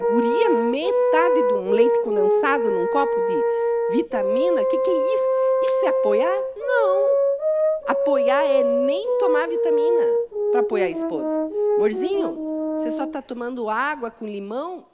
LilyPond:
\new Staff \with { instrumentName = "horn" } { \time 4/4 \tempo 4 = 146 ais'2 b'2 | ais'4 gis'4 ais'2~ | ais'2 c''2~ | c''1 |
cis''2 dis''4 cis''4~ | cis''2 b'4 ais'4~ | ais'4 gis'4 fis'8 e'8 dis'4 | gis'4 fis'8 e'8 dis'2 | }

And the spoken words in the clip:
Guria, metade de um leite condensado num copo de vitamina, o que, que é isso? Isso é apoiar? Não. Apoiar é nem tomar vitamina para apoiar a esposa. Morzinho, você só está tomando água com limão?